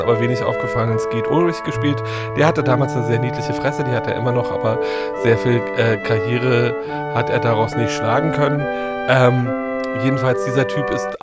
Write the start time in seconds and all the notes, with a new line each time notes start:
0.00 G#3 E4 B4 E5
0.87 A3 A4 C#5
1.72 A2
2.59 D3 D4 F#5
3.45 D4
3.85 C#4
4.27 B3 B4
4.72 A3
5.13 G3 E5
6.00 A3 C#4 A4
6.84 D3 D4 F#5
7.71 D4 A4 D5
8.16 C4
8.57 B3 G4 G5
9.43 C4 C5 E5
10.28 G3 B4 D5
10.72 F#4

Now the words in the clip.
aber wenig aufgefallenen Skeet Ulrich gespielt. Der hatte damals eine sehr niedliche Fresse, die hat er immer noch, aber sehr viel äh, Karriere hat er daraus nicht schlagen können. Ähm, jedenfalls, dieser Typ ist